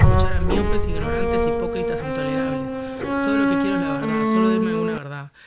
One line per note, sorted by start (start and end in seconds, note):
0.00 0.49 F#3
0.53 1.01 G#3
1.01 2.00 A#3
2.00 3.00 C4
3.02 4.00 C#4
4.00 4.98 A3